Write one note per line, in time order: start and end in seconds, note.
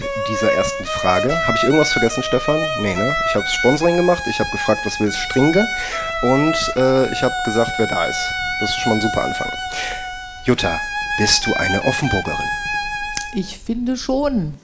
0.01 0.85 C#5
0.85 1.27 D#5
1.29 1.70 E5
1.70 2.09 F#5
2.09 2.93 D#5
2.95 3.37 E5
3.37 3.79 F#5
3.80 5.06 G#5
5.06 5.91 F#5
5.91 6.75 E5
6.75 10.55 F#5
10.56 11.41 G#5
11.41 11.81 G5
11.81 12.02 G#5
12.03 12.24 G5
12.25 13.51 G#5